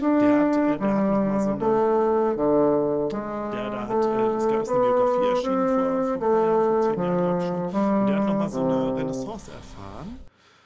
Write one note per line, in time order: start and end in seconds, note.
0.00 0.77 D4
0.79 1.56 G3
1.59 2.36 A3
2.36 3.10 D3
3.10 3.87 G#3
3.87 4.64 A3
4.66 5.42 B3
5.42 6.19 C4
6.19 6.95 A3
6.95 7.72 F3
7.72 8.49 G3
8.50 9.27 C3